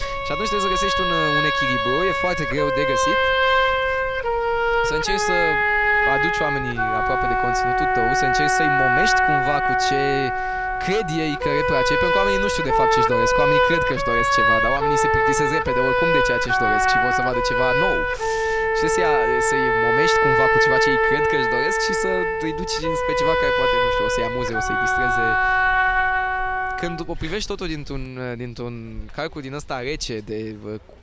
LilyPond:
\new Staff \with { instrumentName = "oboe" } { \time 4/4 \tempo 4 = 71 cis''2. c''4~ | c''4 ais'4 gis'2 | fis'1~ | fis'4. b'4. a'8 b'8~ |
b'8 cis''4 a'4 b'4 fis'8~ | fis'8 b'4 a'2~ a'8~ | a'2. b'4~ | b'4 fis'2. | }